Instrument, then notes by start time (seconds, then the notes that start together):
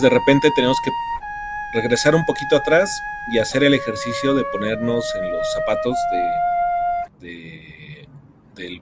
flute
0.00 A#5
1.20 G#5
3.51 C#5
4.70 D#5
5.88 F5